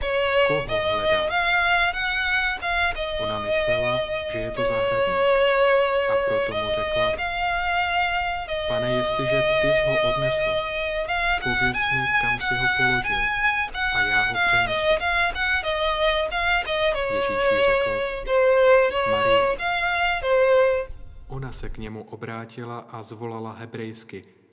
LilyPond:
\new Staff \with { instrumentName = "violin" } { \time 4/4 \tempo 4 = 92 cis''4 dis''4 f''4 fis''4 | f''8 dis''2~ dis''8 cis''4~ | cis''2 dis''4 f''4~ | f''4 dis''2.~ |
dis''4 f''8 fis''8 gis''4 fis''4 | gis''4 fis''4 f''8 dis''8 f''8 fis''8 | dis''4 f''8 dis''8 cis''2 | c''4 cis''4 f''4 c''4 | }